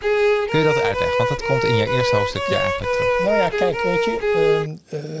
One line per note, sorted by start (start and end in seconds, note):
0.02 0.48 G#4
0.48 0.92 A#4
0.92 1.39 B4
1.40 1.85 A#4
1.85 2.32 B4
2.34 2.81 C#5
2.82 3.27 B4
3.27 3.50 A#4
3.51 3.72 G#4
3.72 4.19 A#4
4.21 4.66 G#4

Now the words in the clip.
Kun je dat uitleggen? Want dat komt in je eerste hoofdstuk Ja. eigenlijk terug. Nou ja, kijk, weet je, ehm, eh,